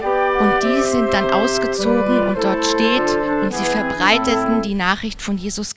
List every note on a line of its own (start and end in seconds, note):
0.00 0.61 B3
0.00 2.05 G4
0.00 0.87 D5
0.00 0.31 G5
0.33 0.60 F#5
0.60 1.19 C4
0.60 1.77 E5
0.90 1.78 C5
1.19 1.77 C3
1.77 2.34 G3
1.77 2.37 B4
1.77 2.34 D5
2.05 2.34 F4
2.34 2.92 A3
2.34 2.92 E4
2.34 3.51 A4
2.34 3.50 C5
2.92 3.52 D3
2.92 3.22 F4
3.24 3.49 D4
3.49 4.10 E3
3.49 3.78 B3
3.49 4.09 G#4
3.49 4.08 B4
3.78 3.92 C4
3.96 4.09 D4
4.09 4.70 A2
4.09 4.67 C4
4.09 4.68 E4
4.09 4.67 A4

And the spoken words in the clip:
und die sind dann ausgezogen und dort steht und sie verbreiteten die Nachricht von Jesus